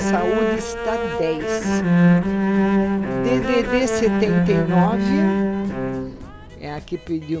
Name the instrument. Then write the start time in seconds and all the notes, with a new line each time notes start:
cello
0.00 G3
0.18 A3
0.58 A#3
1.41 A3
1.63 G3
1.82 F3
2.22 G3
3.04 C3
3.43 C4
3.65 B3
3.83 A3
4.05 G3
4.27 F3
4.49 E3
4.68 F3
4.89 G3
5.69 C3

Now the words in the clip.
saúde está 10. DDD 79. É aqui pediu